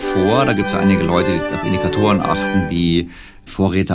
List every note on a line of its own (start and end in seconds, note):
0.00 0.27 B3
0.00 0.55 D4
0.00 0.26 G4
0.00 1.09 G5
0.26 0.56 A3
0.26 0.53 A4
0.56 1.11 G3
0.56 1.67 G4
0.56 1.11 B4
1.10 1.65 D4
1.10 1.37 C5
1.10 2.19 A5
1.37 1.51 D5
1.53 1.62 E5
1.62 2.20 D3
1.62 2.18 F#4
1.62 1.90 D5
1.93 2.20 C5
2.18 2.74 G3
2.18 2.73 D4
2.18 2.75 B4
2.18 2.74 G5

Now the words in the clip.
vor. Da gibt es einige Leute, die auf Indikatoren achten, wie Vorräte